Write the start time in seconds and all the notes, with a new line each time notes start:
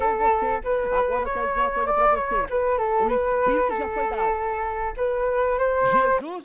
0.00 A4
0.64 B4
1.25 C#5
1.86 D5
2.15 C#5
2.49 B4
2.78 A4
3.08 B4
3.69 A4
4.97 B4
5.58 C5